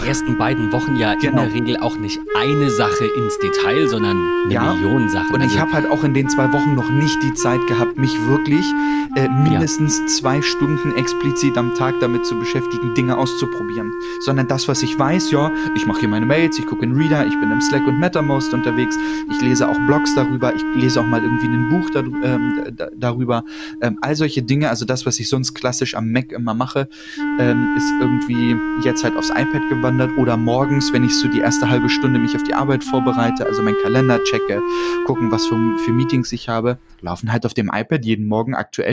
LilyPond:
\new Staff \with { instrumentName = "clarinet" } { \time 4/4 \tempo 4 = 53 dis'2 gis'4 g'8 f'8 | dis'4. d'8 dis'8 f'8 dis'8 d'8 | c'8 dis'8 f'2.~ | f'4 dis'2 d'4 |
dis'4 d'4 dis'4. d'8 | dis'1 | d'4 dis'2 d'4~ | d'4 c'8 g'4 f'8 e'4 | }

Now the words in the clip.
die ersten beiden Wochen ja genau. in der Regel auch nicht eine Sache ins Detail, sondern eine ja. Million Sachen. Und also ich habe halt auch in den zwei Wochen noch nicht die Zeit gehabt, mich wirklich äh, mindestens ja. zwei Stunden explizit am Tag damit zu beschäftigen, Dinge auszuprobieren. Sondern das, was ich weiß, ja, ich mache hier meine Mails, ich gucke in Reader, ich bin im Slack und MetaMost unterwegs, ich lese auch Blogs darüber, ich lese auch mal irgendwie ein Buch da, ähm, da, darüber. Ähm, all solche Dinge, also das, was ich sonst klassisch am Mac immer mache, ähm, ist irgendwie jetzt halt aufs iPad gewandert oder morgens, wenn ich so die erste halbe Stunde mich auf die Arbeit vorbereite, also meinen Kalender checke, gucken, was für, für Meetings ich habe, laufen halt auf dem iPad jeden Morgen aktuell